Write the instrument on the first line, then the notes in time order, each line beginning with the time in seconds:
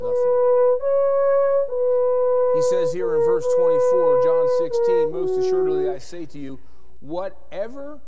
horn
0.00 B4
0.80 C#5
1.68 B4
2.99 A#4
3.41 B4
4.69 A#4
5.11 F#4